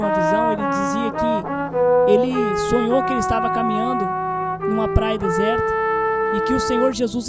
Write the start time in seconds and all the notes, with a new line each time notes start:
0.01 D#4
0.57 C#4
1.14 D#4
1.47 C#4
1.71 B3
2.34 G#4
2.90 F#4
4.60 G4
5.22 A4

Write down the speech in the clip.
uma visão. Ele dizia que ele sonhou que ele estava caminhando numa praia deserta e que o Senhor Jesus